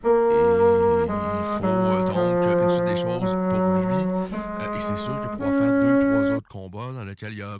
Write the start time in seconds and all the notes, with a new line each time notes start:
0.03 A#3
1.07 G#3
1.61 F#3
2.13 F3
3.19 F#3
4.31 G#3
5.38 C#4